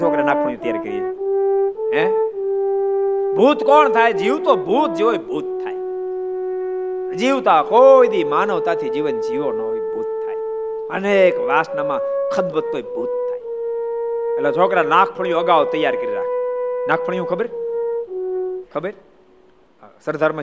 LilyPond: \new Staff \with { instrumentName = "horn" } { \time 4/4 \tempo 4 = 103 d'4 e'8 fis'8 g'4 a'4 | g'2 a'4 g'8 fis'8 | e'4 fis'2.~ | fis'4 a'2.~ |
a'2. b'4 | cis''4. ais'8 b'4 ais'4~ | ais'2 b'2~ | b'2 ais'4 fis'4 | }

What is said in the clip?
છોકરા નાખણી તૈયાર કરીએ હે? ભૂત કોણ થાય? જીવતો ભૂત જે હોય, ભૂત થાય. જીવતા કોઈ દી માનવતાથી જીવન જીવો ન હોય, ભૂત થાય. અનેક વાસનામાં ખદબત્તો ભૂત થાય. એટલે છોકરા નાગફળીઓ અગાઉ તૈયાર કરી રાખે. નાખફણીઓ ખબર? ખબર? સરદારમાં